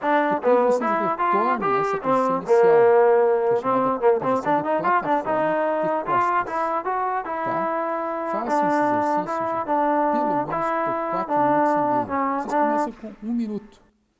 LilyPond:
\new Staff \with { instrumentName = "trombone" } { \time 4/4 \tempo 4 = 149 d'4 b4 e'4 f'4 | g'4 c'4 ais2~ | ais4 c'4 ais8 c'8 d'8 dis'8 | f'8 d'8 dis'2 f'4 |
e'4 fis'4 e'2~ | e'4 d'2 e'4 | d'2 e'2 | d'2 cis'4 d'4 | }